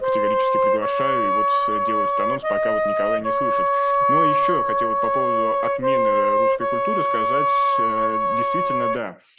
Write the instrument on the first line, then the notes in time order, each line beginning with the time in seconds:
saxophone
0.00 C5
0.79 C#5
2.42 D#5
3.22 C#5
5.80 C5
6.58 C#5